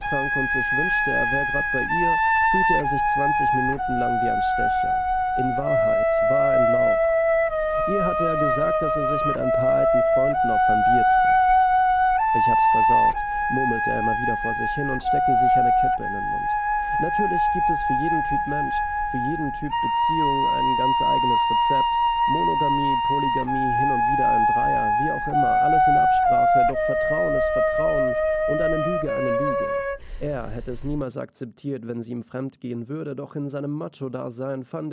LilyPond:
\new Staff \with { instrumentName = "flute" } { \time 4/4 \tempo 4 = 64 gis''2 a''4 gis''4 | fis''2 e''2 | dis''2 e''4 fis''4~ | fis''4 a''4 gis''2 |
fis''4 gis''2.~ | gis''4 ais''2.~ | ais''4 gis''2 fis''4 | f''8 dis''2~ dis''8 cis''4 | }